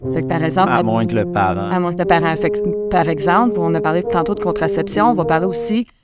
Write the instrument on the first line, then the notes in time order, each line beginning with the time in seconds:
tuba
0.02 C3
0.58 F3
2.02 G3
2.32 G#3
3.19 G3
3.44 G#3
4.03 A#3
4.34 G#3
4.60 G3
4.92 D#3
5.21 A#3